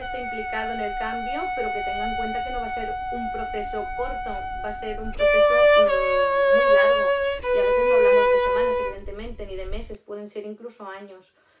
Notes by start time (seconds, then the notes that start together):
0.00 F#5
5.19 D5
5.88 C#5
7.43 B4